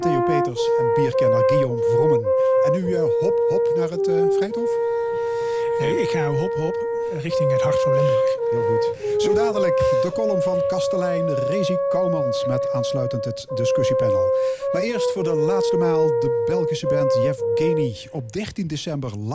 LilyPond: \new Staff \with { instrumentName = "horn" } { \time 4/4 \tempo 4 = 107 f'4 ais'4 c''4 ais'4 | c''4 ais'2 g'4 | ais'1~ | ais'4 c''2 ais'4 |
gis'4 c''4 cis''2~ | cis''1 | c''2 cis''8 b'8 ais'4~ | ais'2 c''4 ais'4 | }